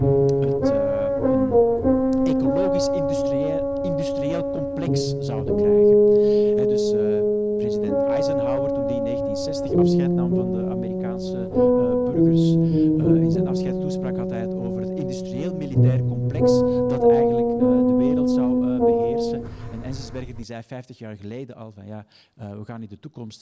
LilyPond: \new Staff \with { instrumentName = "tuba" } { \time 4/4 \tempo 4 = 99 cis4 cis'4 c'8 ais8 c'4 | cis'1 | cis4 gis2.~ | gis4 cis'2. |
f4 fis2 b4 | e4 dis8 e8 fis2~ | fis2 b,4 b4 | ais4 b2 ais4 | }